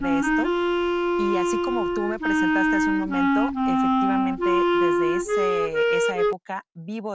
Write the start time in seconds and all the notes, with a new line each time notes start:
0.00 C#4
0.21 D#4
0.43 F4
2.20 D#4
3.07 C#4
3.52 C4
4.38 F4
5.25 G#4
5.72 A#4
6.14 G#4